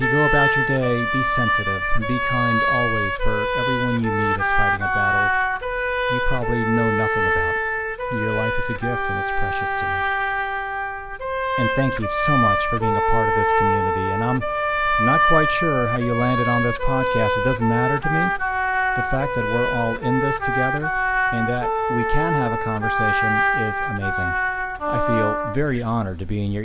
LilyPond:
\new Staff \with { instrumentName = "oboe" } { \time 4/4 \tempo 4 = 75 a'4 d''4. cis''4. | b'4 a'8 g'8 fis'4 b'4 | a'2 b'4 g'4~ | g'2 c''4 d''4 |
a'2 d''2 | cis''4 b'4 a'8 g'8 fis'4 | b'4 a'8 g'8 fis'4 a'4~ | a'8 g'4. fis'4 d'4 | }